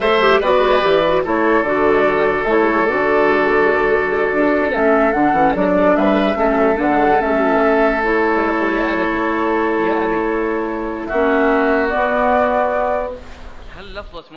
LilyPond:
<<
  \new Staff \with { instrumentName = "flute" } { \time 4/4 \tempo 4 = 146 e''4 d''2 cis''4 | d''2 cis''4 d''4~ | d''2.~ d''8 e''8~ | e''8 fis''4 d''4 e''4.~ |
e''8 fis''4 e''2 cis''8~ | cis''1~ | cis''2. e''4~ | e''4 d''2. | }
  \new Staff \with { instrumentName = "oboe" } { \time 4/4 c''4 b'2 a'4~ | a'1~ | a'1~ | a'2~ a'8 b'4 a'8~ |
a'1~ | a'1~ | a'2. fis'4~ | fis'1 | }
  \new Staff \with { instrumentName = "clarinet" } { \time 4/4 a'8 g'8 fis'4 g'8 fis'8 e'4 | fis'2 e'4 fis'4~ | fis'2.~ fis'8 cis'8~ | cis'8 d'8 cis'8 d'2 cis'8~ |
cis'8 d'4 cis'2 e'8~ | e'1~ | e'2. cis'4~ | cis'4 b2. | }
  \new Staff \with { instrumentName = "bassoon" } { \time 4/4 a4 b4 e4 a4 | d2 a4 d4~ | d2~ d8 d'4 a8~ | a8 d8 e8 fis4 g4 a8~ |
a8 d4 a2~ a8~ | a1~ | a2. ais4~ | ais4 b2. | }
>>